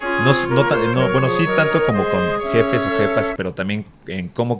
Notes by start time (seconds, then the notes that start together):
0.00 C#4 F4 G#4 C#5
0.23 C4
0.49 A#3 A#4
0.72 C5
0.95 F#3 A#4 C#5
1.19 F3 G#4
1.44 F#3 A#4 D#5
1.69 D#3
1.93 G#3 G#4 C5
2.39 C#4 C#5 E5
2.87 A4